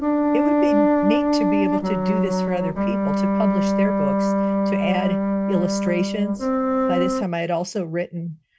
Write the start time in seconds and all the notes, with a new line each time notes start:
0.00 D4
1.81 F#3
2.74 G3
6.38 C4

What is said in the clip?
it would be neat to be able to do this for other people, to publish their books, to add illustrations. By this time, I had also written